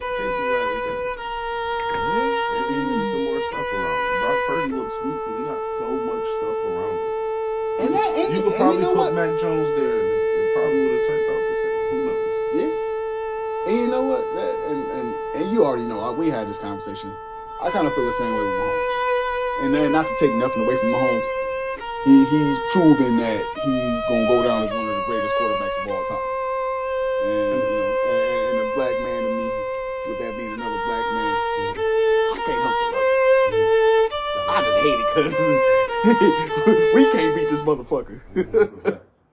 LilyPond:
\new Staff \with { instrumentName = "violin" } { \time 4/4 \tempo 4 = 51 b'4 ais'2 b'4 | a'1~ | a'1~ | a'2. b'4~ |
b'4 c''4. ais'4. | dis''4 cis''4 c''2~ | c''2 ais'4 a'8 ais'8 | c''8 a'8 d''4 c''8 ais'8 a'4 | }